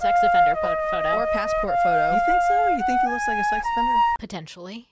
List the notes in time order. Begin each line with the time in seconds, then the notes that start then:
0.00 F5
0.54 D#5
1.66 F5
2.79 F#5
3.06 G#5
3.63 A#5